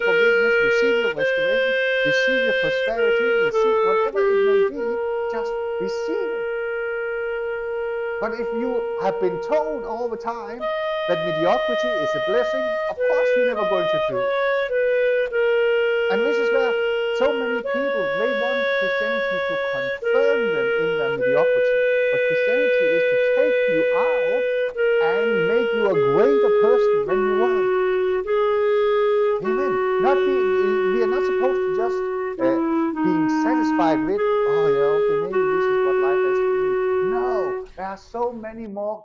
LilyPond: \new Staff \with { instrumentName = "clarinet" } { \time 4/4 \tempo 4 = 51 ais'4 c''4. ais'8 a'8 g'8 | ais'1~ | ais'4 dis''2 b'8 dis''8 | cis''8 b'8 ais'2 cis''4~ |
cis''4 ais'4 b'2~ | b'4 ais'4 gis'4 fis'4 | gis'4 fis'2~ fis'8 e'8 | dis'4 gis'4 fis'2 | }